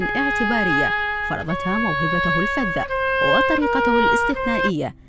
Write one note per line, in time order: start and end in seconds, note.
0.00 1.45 G#4
1.48 2.88 C#5
2.88 3.60 C5
3.60 4.33 A#4
4.34 4.71 C5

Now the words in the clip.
اعتبارية فرضتها موهبته الفذة وطريقته الاستثنائية